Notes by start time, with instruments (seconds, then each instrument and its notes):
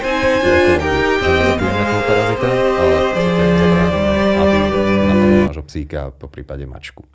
0.00 cello C4, viola D#4, violin C5 G#5
0.41 cello D4, viola F4
0.79 cello D#4, viola G4, violin A#4 G5
1.20 cello C4, violin D#5
1.58 cello G#3, viola G#4, violin C5 F5
1.98 cello A#3
2.37 cello C4, viola G4, violin D#5
3.13 cello F3, viola G#4, violin D5
3.90 cello G3, viola G4
4.71 cello G2, violin B4
5.11 viola F4